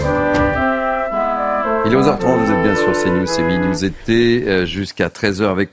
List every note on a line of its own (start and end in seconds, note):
0.00 0.54 B3
0.00 0.53 D4
0.00 1.09 G4
0.00 0.55 D5
0.53 1.07 C4
0.53 1.11 C4
0.53 1.36 E5
1.09 1.64 G#3
1.09 1.63 B3
1.09 2.17 E4
1.36 1.63 D5
1.63 1.90 A3
1.63 1.91 A3
1.63 1.89 C5
1.89 2.18 G3
1.89 2.18 B3
1.89 2.16 B4
2.18 2.45 F3
2.18 2.72 C4
2.18 3.25 A4
2.18 2.71 A4
2.45 2.72 E3
2.71 3.26 D3
2.71 3.24 F4
2.71 3.79 B4
3.24 3.80 E3
3.24 3.51 E4
3.24 3.79 G#4
3.51 3.78 D4